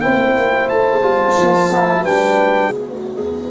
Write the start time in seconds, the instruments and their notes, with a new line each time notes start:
0.00 tuba C4, trombone E4, horn C5, trumpet G5
0.37 tuba A#3
0.68 tuba A3, trumpet A5
1.01 tuba G3, trombone F4
1.37 tuba F3
1.72 trombone E4
2.02 tuba G3, trombone D4, horn B4, trumpet G5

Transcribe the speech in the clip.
mim, os cansados,